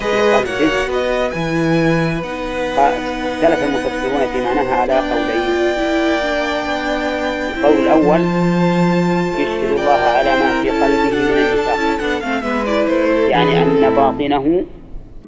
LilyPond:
<<
  \new Staff \with { instrumentName = "violin" } { \time 4/4 \tempo 4 = 135 dis''4 fis''4 dis''4 gis''4~ | gis''4 fis''2.~ | fis''2. g''4~ | g''1~ |
g''2 a''2~ | a''2 g''2 | a''4 fis''8 g''8 a''4 fis''8 f''8 | e''8 d''8 c''4 b'8 a'4. | }
  \new Staff \with { instrumentName = "violin" } { \time 4/4 b'4 cis''4 b'2~ | b'1~ | b'2 c''4 d''4~ | d''1~ |
d''4 c''2.~ | c''2 d''4 c''8 ais'8 | a'1 | b'4. a'8 gis'4 e'4 | }
  \new Staff \with { instrumentName = "viola" } { \time 4/4 gis'4 fis'2 e'4~ | e'4 dis'2.~ | dis'2. d'4 | f'4 e'4 d'2~ |
d'4 e'4 f'2~ | f'2. e'4~ | e'4 d'4. e'8 d'8 c'8 | b8 e'4. d'8 c'4. | }
  \new Staff \with { instrumentName = "cello" } { \time 4/4 gis4 ais4 b4 e4~ | e4 b2.~ | b1~ | b4 ais2 b4~ |
b4 c'4 f2~ | f4 a4 ais4 c'4 | cis'4 d'4. cis'8 b8 a8 | gis4 a4 e4 a,4 | }
>>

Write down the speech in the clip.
في قلبه. اختلف المفسرون في معناها على قولين. القول الأول يشهد الله على ما في قلبه من النفاق. يعني أن باطنه